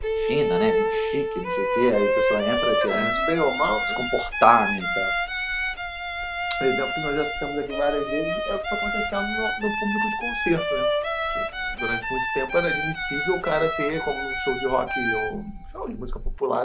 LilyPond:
\new Staff \with { instrumentName = "violin" } { \time 4/4 \tempo 4 = 125 a'2. b'4 | c''4 d''4 e''4 f''4~ | f''4 gis''4 f''4 fis''4 | f''1 |
dis''2 f''4 fis''4 | a''4~ a''16 gis''8. d''4 e''4 | fis''8 g''8 a''4 g''4 fis''4 | e''4 fis''2 g''4 | }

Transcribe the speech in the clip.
fina, né? Muito chique, não sei o quê. Aí a pessoa entra querendo é, se bem ou mal, se comportar, né? E tal. O exemplo que nós já citamos aqui várias vezes é o que foi acontecendo no, no público de concerto, né? Que durante muito tempo era admissível o cara ter, como num show de rock ou um show de música popular,